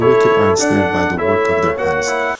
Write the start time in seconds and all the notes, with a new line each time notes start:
0.00 A3 E4 A4 C#5
0.58 D4 F#5
1.17 A3 E4 C#5 E5
1.76 A#3 F#4 F#5
2.07 E4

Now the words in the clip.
wicked are ensnared by the work of their hands.